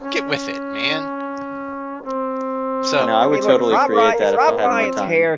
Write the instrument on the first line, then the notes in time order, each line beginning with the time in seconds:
trombone
0.00 C#4
2.03 C4
4.10 A#3
4.60 C4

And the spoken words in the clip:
Get with it, man. So, no, I would mean, look, totally Rob create Ryan- that if Rob I had more Ryan's time. hair